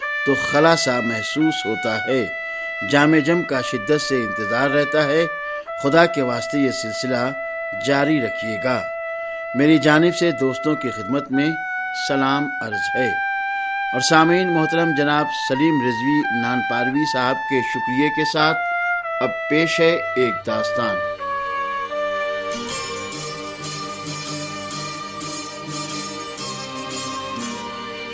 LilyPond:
\new Staff \with { instrumentName = "trumpet" } { \time 4/4 \tempo 4 = 85 d''4 e''4 fis''4 e''4~ | e''4 d''2. | e''1~ | e''1 |
fis''2 g''2~ | g''4. a''8 ais''4 g''4 | a''2 f''4 e''4~ | e''4 d''4 cis''4 d''4 | }